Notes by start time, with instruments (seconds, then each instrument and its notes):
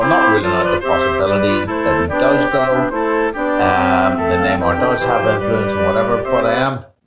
0.00 bassoon C4, clarinet E4, oboe G4, flute C5
0.40 bassoon F3, clarinet F4, oboe A4
0.61 oboe B4, flute D5
0.80 bassoon C4, clarinet G4, oboe C5, flute E5
1.24 bassoon G3, oboe B4, flute D5
1.47 clarinet F4
1.64 bassoon A3, clarinet E4, oboe A4, flute C5
2.08 bassoon B3, clarinet D4, oboe G4, flute D5
2.49 clarinet C4, bassoon C4, flute E5
2.71 bassoon B3, clarinet D4
2.89 bassoon A3, clarinet E4, oboe A4, flute C5
3.33 bassoon B3, clarinet D4, oboe G4, flute D5
3.73 clarinet C4, bassoon C4, flute E5
4.17 bassoon A3, oboe A4
4.37 flute F5
4.58 bassoon E3, oboe G4, flute G5
4.76 bassoon D3
4.98 bassoon E3, clarinet G4, oboe C5
5.21 bassoon F3
5.39 bassoon G3, oboe B4, flute D5
6.24 bassoon C4, oboe C5, flute E5
6.44 oboe B4